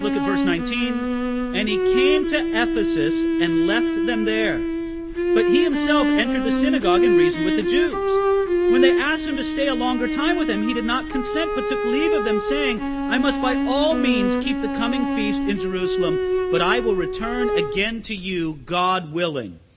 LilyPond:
\new Staff \with { instrumentName = "viola" } { \time 4/4 \tempo 4 = 108 cis'4 b2 fis'4 | e'1~ | e'4~ e'16 f'4 d'4 c'8.~ | c'16 f'4 dis'8 f'8 g'4 f'8.~ |
f'16 dis'2.~ dis'8. | gis'2. cis'4~ | cis'4 b4 cis'2 | fis'2. gis'4 | }